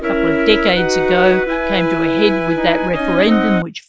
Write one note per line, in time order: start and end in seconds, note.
0.00 0.72 C#4
0.00 0.73 E4
0.00 0.73 A#4
0.00 0.73 E5
0.73 1.45 D#4
0.73 1.46 F#4
0.73 2.89 B4
0.73 1.45 F#5
1.45 2.54 E4
1.45 2.91 E4
1.45 3.29 G#5
2.55 2.91 D#4
2.91 3.25 C#4
2.91 3.62 D#4
2.91 3.62 D#5
3.25 3.61 C4
3.25 3.62 F#5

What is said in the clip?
couple of decades ago, came to a head with that referendum, which